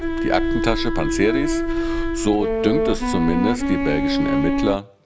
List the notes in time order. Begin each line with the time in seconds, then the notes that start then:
0.00 E4
2.39 A3
2.99 B3
3.59 C#4